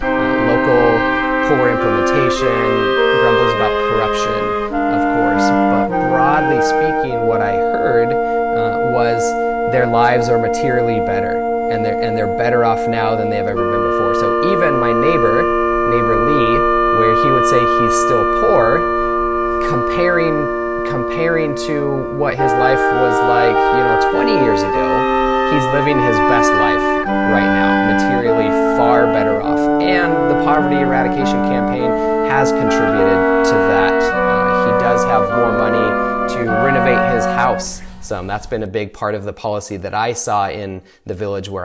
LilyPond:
<<
  \new Staff \with { instrumentName = "flute" } { \time 4/4 \tempo 4 = 51 c''4. d''8 dis''2 | f''4 g''4 f''2~ | f''2.~ f''8 ais''8~ | ais''1~ |
ais''2. g''8 fis''8 | g''8 a''2~ a''8 g''4 | e''4 fis''2 e''4~ | e''4 d''2 cis''4 | }
  \new Staff \with { instrumentName = "oboe" } { \time 4/4 g'2 c''2 | ais'1~ | ais'2.~ ais'8 d''8~ | d''1~ |
d''2. ais'4~ | ais'4 dis''4 d''4 b'4 | a'2.~ a'8. g'16 | fis'2 f'4 fis'4 | }
  \new Staff \with { instrumentName = "clarinet" } { \time 4/4 dis'4. f'8 g'4 gis'4 | d'4 dis'4 d'2~ | d'2.~ d'8 f'8~ | f'1~ |
f'2. g'4~ | g'2 fis'4 d'4 | cis'4 d'2~ d'8 cis'8~ | cis'4 fis4 gis4 ais4 | }
  \new Staff \with { instrumentName = "bassoon" } { \time 4/4 c4 c'4. ais8 gis4~ | gis8 g8 f8 dis8 ais2~ | ais1~ | ais1~ |
ais2. dis'4~ | dis'8 d'8 c'4 d'4 g4 | a4 d8 e8 fis8 g8 a4 | ais4 b4 b,4 fis4 | }
>>